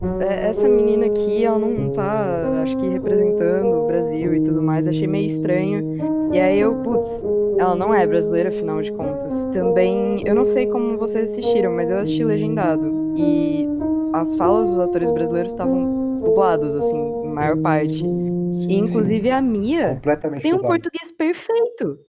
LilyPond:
\new Staff \with { instrumentName = "tuba" } { \time 4/4 \tempo 4 = 100 fis4 gis2 cis4 | c'4 gis4 ais4 dis4~ | dis2 dis'8 d'8 c'8 ais8 | gis8 g8 gis2 cis'8 c'8 |
ais4 gis2 ais4 | dis4 dis'4 d'4 dis'4 | f'4 ais4 c'4 a4 | ais4 dis4 f2 | }